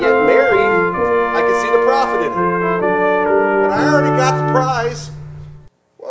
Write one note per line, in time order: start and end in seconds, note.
0.00 0.47 A3
0.00 0.47 C4
0.00 0.23 C5
0.00 0.93 F5
0.23 0.47 A#4
0.48 0.72 G3
0.48 2.60 F4
0.48 0.93 A4
0.72 0.95 F3
0.93 2.34 A#3
0.93 2.33 A#4
0.93 2.32 D5
2.34 2.80 F3
2.34 3.52 A4
2.34 2.81 C5
2.61 2.79 E4
2.79 3.27 F#3
2.79 4.65 D4
2.79 3.25 D5
3.25 3.74 G3
3.25 3.72 A#4
3.52 3.73 G4
3.73 4.68 D3
3.73 4.66 F#4
3.73 4.68 A4